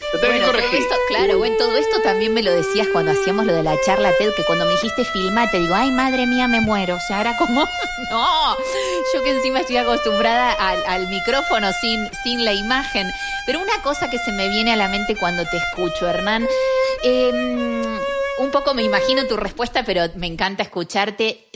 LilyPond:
\new Staff \with { instrumentName = "violin" } { \time 4/4 \tempo 4 = 99 d''4 b'4 a'2 | g'2 c''4 d''4 | e''2 g''4 f''4~ | f''2 c''2 |
d''4 dis''4 f''2 | g''2. f''4~ | f''4 g''8 f''8 dis''4 c''4 | dis''4 cis''2 c''4 | }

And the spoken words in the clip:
Te tenés Bueno, que todo corregir. esto, claro, bueno, todo esto también me lo decías cuando hacíamos lo de la charla TED, que cuando me dijiste filma, te digo, ay, madre mía, me muero. O sea, era como, no, yo que encima estoy acostumbrada al, al micrófono sin, sin la imagen. Pero una cosa que se me viene a la mente cuando te escucho, Hernán, eh, un poco me imagino tu respuesta, pero me encanta escucharte.